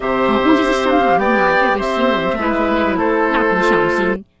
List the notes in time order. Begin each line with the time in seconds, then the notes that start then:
0.00 C3 G4 C5 E5
0.61 C4
0.89 F5
1.18 B3 D5 G5
1.77 C4 C5 E5
2.37 G#3 E4 B4
2.96 A3 A4 C5
3.56 F4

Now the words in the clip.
好像忘记是香港还是哪里，就有个新闻，就在说那个蜡笔小新